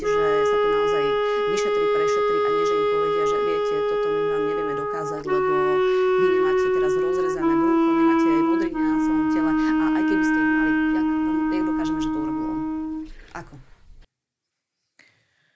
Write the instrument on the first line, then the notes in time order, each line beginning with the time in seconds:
clarinet
0.00 G#4
5.25 F#4
7.38 E4
8.70 D#4